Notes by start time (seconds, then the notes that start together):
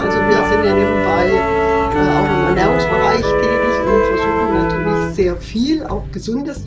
0.00 F#3 D4 A4 D5
0.63 G3 B4 E5
1.27 A3 C#4 A4
1.91 D3 D4 F#5
2.27 C#4
2.55 E3 B3 G#4 E5
2.85 F#3 A4
3.20 G#3 E4 B4 D5
3.86 A3 C5
4.15 A4
4.49 E3 B4
4.79 G#4